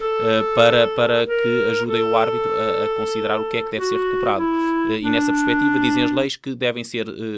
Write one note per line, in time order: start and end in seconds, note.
0.00 1.25 A4
1.26 1.87 A#4
1.87 3.74 A4
3.76 4.34 F#4
4.34 4.97 E4
5.01 6.26 D4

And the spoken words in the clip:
uh, para, para que ajudem o árbitro a, a, considerar o que é que deve ser recuperado. e nessa perspectiva, dizem as leis que devem ser